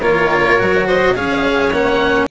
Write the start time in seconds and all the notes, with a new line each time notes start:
0.00 A#3 F4 A#4 C#5
0.58 F#3 F#4
0.85 C5 D#5
1.14 C#4 G#4 C#5 F5
1.72 A#3 C#4 F#5